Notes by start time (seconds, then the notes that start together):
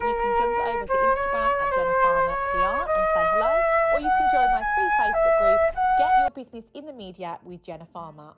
0.00 A#4
0.88 C5
1.15 C#5
1.71 C5
2.28 C#5
2.85 D#5
3.42 E5
4.02 F#5
4.59 G#5
5.13 E5
5.74 F#5